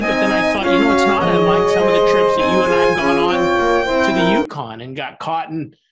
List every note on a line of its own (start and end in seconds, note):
0.00 0.60 C4
0.00 0.59 D#4
0.00 0.60 D#5
0.00 0.59 G#5
0.59 1.20 C#4
0.59 0.89 F4
0.59 1.78 C#5
0.59 1.19 F5
0.89 1.19 F#4
1.19 1.49 F3
1.19 2.36 G#4
1.19 2.38 D#5
1.49 1.78 F#3
1.78 2.38 G#3
1.78 2.97 C5
2.36 2.67 C4
2.36 2.65 D#4
2.36 3.27 G#5
2.65 2.97 F4
2.65 2.95 G#4
2.96 3.25 C#4
2.96 3.85 F4
2.96 3.28 G#4
3.25 3.54 C4
3.25 3.84 C#5
3.25 4.45 G5
3.59 3.88 A#3
3.84 4.45 C4
3.84 4.45 E4
3.84 4.14 C5
4.15 4.45 A#4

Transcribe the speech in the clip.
But then I thought, you know, it's not unlike some of the trips that you and I have gone on to the Yukon and got caught in